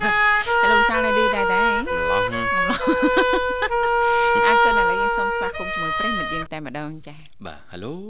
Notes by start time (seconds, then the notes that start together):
0.00 G#4
0.46 A#4
0.92 B4
1.36 A#4
1.86 B4
2.31 C#5
2.79 B4
3.69 A#4
5.53 D#5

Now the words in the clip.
ហើយលោកវិសាលនៅលីវដែរតែម្លោះម្លោះអរគុណឥឡូវយើងសូមស្វាគមន៍ជាមួយប្រិមិត្តយើងតែម្ដងចាបាទហៅឡូ